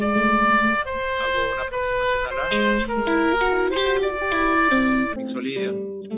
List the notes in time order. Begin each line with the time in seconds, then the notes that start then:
0.00 D5
0.85 C5
1.71 B4
2.30 C5
2.88 A#4
3.70 C5
4.02 D5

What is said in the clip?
Hago una aproximación a la mixolidia.